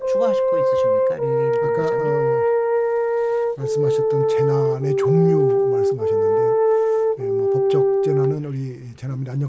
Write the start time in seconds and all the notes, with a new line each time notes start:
0.00 C5
1.18 A#4
3.59 A4
4.80 G4
5.98 A4
7.18 G4